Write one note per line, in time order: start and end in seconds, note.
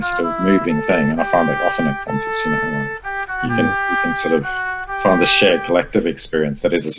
0.00 0.22 F4
0.22 0.67 E4
0.67 1.14 A4
1.16 2.06 G4
2.06 2.99 A4
3.03 3.26 G4
3.27 3.48 F#4
3.48 4.41 G4
4.42 4.86 F#4
4.86 5.79 G4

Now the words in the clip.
sort of moving thing. And I find that often at concerts, you know, like you hmm. can, you can sort of find the shared collective experience that is